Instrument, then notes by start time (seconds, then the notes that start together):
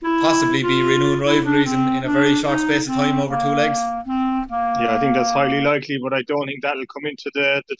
clarinet
0.01 E4
0.60 F4
1.24 E4
1.44 D4
1.64 C4
2.04 D4
2.44 D#4
2.85 C4
3.28 A#3
4.05 C4
4.49 A#3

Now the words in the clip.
possibly be renewing rivalries in, in a very short space of time over two legs yeah I think that's highly likely but I don't think that'll come into the, the